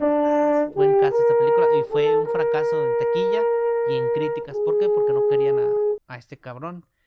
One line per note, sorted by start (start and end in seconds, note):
0.00 0.72 D4
0.75 1.11 G4
1.11 1.86 A#4
1.90 2.25 A4
2.25 4.50 A#4
4.50 5.98 G#4